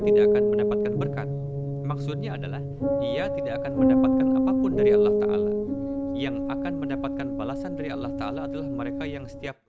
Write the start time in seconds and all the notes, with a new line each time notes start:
0.00 G#3
0.94 C#3
2.81 C#4
3.76 C4
4.74 G#3
5.67 C#4